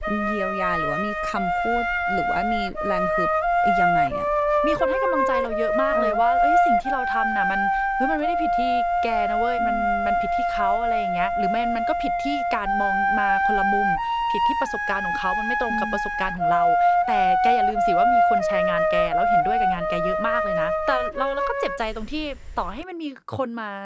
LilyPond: \new Staff \with { instrumentName = "flute" } { \time 4/4 \tempo 4 = 88 dis''2 f''2 | dis''4 f''4 d''4 c''4 | dis''4 f''4 g''2 | f''1~ |
f''2~ f''8 g''4.~ | g''8 ais''4 gis''2~ gis''8 | f''4 fis''4 f''4 dis''4 | f''8 fis''8 dis''2 cis''4 | }